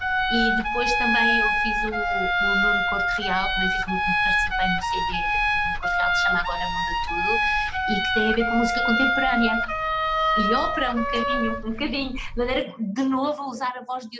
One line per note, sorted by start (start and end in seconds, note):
0.00 0.64 F#5
0.64 1.92 G#5
1.92 3.21 F5
3.21 3.85 F#5
3.87 4.50 G#5
4.50 4.81 F#5
4.81 5.13 A#5
5.13 5.77 G#5
5.82 6.44 F5
6.44 7.07 A#5
7.07 7.72 G#5
7.72 8.36 F#5
8.39 9.67 F5
9.67 10.95 D#5
10.95 11.60 C#5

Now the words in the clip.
E depois também eu fiz o, o Nuno Corte Real, também fiz um, participei no CD do Nuno Corte Real que se chama Agora Muda Tudo e que tem a ver com música contemporânea e ópera um bocadinho, um bocadinho, de maneira de novo a usar a voz de